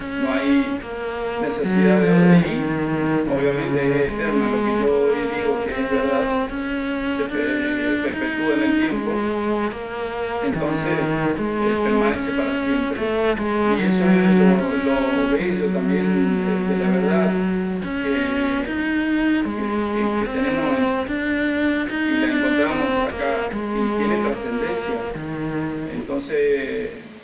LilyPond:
\new Staff \with { instrumentName = "cello" } { \time 4/4 \tempo 4 = 74 cis'4 ais4 fis8 f8 dis4 | cis4 gis4 ais4 c'4 | cis'4 d'4 dis'4 gis4 | ais4 dis4 gis4 cis'4 |
a8 gis8 fis4 cis'4 fis4~ | fis2 cis'4 dis'4 | gis4 c'4 d'4 dis'8 d'8 | c'8 ais8 gis4 ais4 dis4 | }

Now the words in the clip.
no hay necesidad de y obviamente es eterna, lo que yo hoy digo que es verdad se perpetúa en el tiempo entonces eh, permanece para siempre. Y eso es lo, bello también de, la verdad que, que, tenemos y la encontramos acá y tiene trascendencia. Entonces,